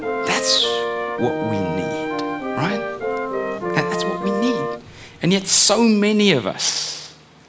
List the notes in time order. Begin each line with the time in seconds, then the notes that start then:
0.00 A3 C4 C5 F5
0.30 D#5
0.59 A#3 F4 A#4 D5
1.18 D#3 D#4 G5
1.81 D#4
2.09 D4 F4
2.39 C4 G4 D#5
2.68 A#3 D5
2.99 A3 C4 C5 F5
3.29 G3 A#4 D#5
3.59 F3 F4 A4 D5
3.90 D#5
4.20 A#3 A#4 D5